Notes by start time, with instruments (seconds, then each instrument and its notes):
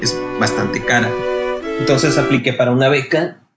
0.00 cello B2, viola D4, violin F#4 B4
0.76 viola F#4, violin B4
0.82 cello B3, violin D5
1.60 cello C#4, viola E4, violin A4 E5
2.01 violin G4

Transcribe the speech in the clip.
es bastante cara. Entonces apliqué para una beca